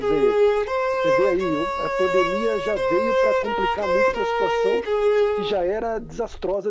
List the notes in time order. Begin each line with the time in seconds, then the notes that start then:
0.00 G#4
0.66 C5
1.39 C#5
2.76 C5
3.44 A#4
3.82 C5
4.13 A#4
4.85 G#4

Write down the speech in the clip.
dizer, você vê aí, a pandemia já veio para complicar muito a situação que já era desastrosa